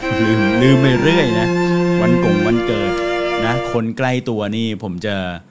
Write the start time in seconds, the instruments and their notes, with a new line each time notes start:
0.00 cello C4, viola E4, violin C5 G5
0.34 cello A#3
0.61 cello A3, viola F4, violin A5
0.92 cello G3, violin A#4
1.27 cello F3, violin C5
2.21 violin G5
2.50 cello A#3, violin D5 F5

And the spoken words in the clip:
ลืมลืมไปเรื่อยนะวันกงวันเกิดนะคนใกล้ตัวนี่ผมจะ